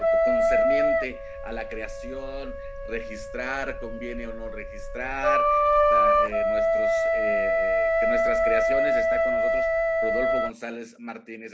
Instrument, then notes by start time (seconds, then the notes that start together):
flute
0.00 E5
1.02 C#5
5.22 D5
6.31 E5